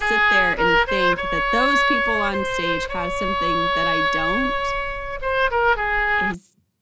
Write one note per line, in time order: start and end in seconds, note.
0.00 0.56 G#4
0.57 0.85 A#4
0.87 1.16 C5
1.17 2.32 C#5
2.32 2.88 C5
2.88 5.19 C#5
5.21 5.50 C5
5.50 5.76 A#4
5.76 6.34 G#4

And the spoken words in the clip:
sit there and think that those people on stage have something that i don't is